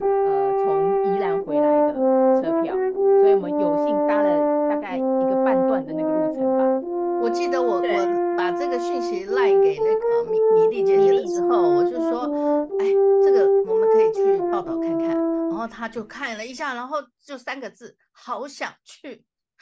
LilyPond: \new Staff \with { instrumentName = "horn" } { \time 4/4 \tempo 4 = 123 g'2. d'4 | c'4 e'8 fis'8 g'4 d'4~ | d'2 c'2 | dis'4 c'4 f'2~ |
f'2. g'4 | a'8 ais'8 a'4 g'4 f'4~ | f'8 e'8 d'4 g'2 | a'4 g'8 f'8 e'2 | }